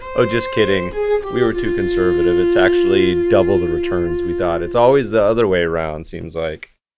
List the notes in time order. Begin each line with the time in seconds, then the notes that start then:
0.00 C5
0.92 G#4
1.23 G4
1.53 F4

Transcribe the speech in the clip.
Oh, just kidding. We were too conservative. It's actually double the returns we thought. It's always the other way around, seems like.